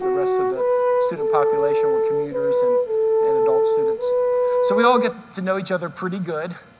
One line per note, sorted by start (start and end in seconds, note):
0.00 0.56 F#4
0.56 1.13 B4
1.16 2.30 A4
2.31 2.86 B4
2.86 3.98 A4
3.98 5.12 B4